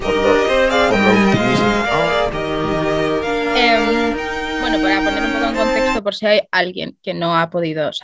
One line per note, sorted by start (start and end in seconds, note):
0.00 0.23 D#4
0.00 0.69 G4
0.00 0.47 A#4
0.00 0.69 D#5
0.23 0.46 D4
0.47 0.93 C4
0.47 0.69 C5
0.69 0.90 G#4
0.69 0.89 D5
0.69 0.91 F5
0.89 1.38 G3
0.89 1.36 A#4
0.89 1.82 D#5
0.89 1.14 G5
1.14 1.25 G#5
1.25 1.36 G5
1.36 1.84 G#3
1.36 1.82 C5
1.36 2.28 F5
1.84 2.31 A#3
1.84 2.07 A#4
1.84 2.31 D5
2.07 2.30 G#4
2.31 3.21 D#3
2.31 3.24 G4
2.31 5.52 A#4
2.31 3.22 D#5
3.21 4.12 A#3
3.21 4.17 D4
3.21 4.14 F5
4.12 5.04 D#4
4.12 5.54 G5
4.19 5.99 D#4
5.08 5.54 C#4
5.52 5.99 C4
5.52 5.98 C5
5.52 5.99 A5